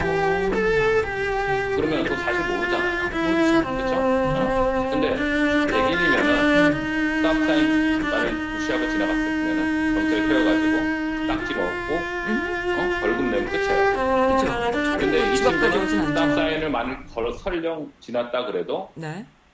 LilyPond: \new Staff \with { instrumentName = "cello" } { \time 4/4 \tempo 4 = 116 g'4 a'4 g'4. f'16 e'16 | f'2 e'4 c'4~ | c'2 d'4 c'8 f'8 | d'4 dis'2~ dis'8 d'8 |
dis'1~ | dis'2 f'2~ | f'2 g'4 c'4 | ais8 d'8 g'4 f'8 dis'8 d'4 | }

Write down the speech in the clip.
어머나. 그래요. 그러면 그거 사실 모르잖아요. 모르죠. 그렇죠? 음. 어. 근데 백인이면은 음. stop sign 말을 무시하고 지나갔으면은 경찰이 세워가지고 딱지 먹고 음흠. 어 벌금 내면 끝이에요. 그죠. 총 근데 집 앞까지 친구는 오진 않죠. stop sign을 만일 걸어 설령 지났다 그래도 네.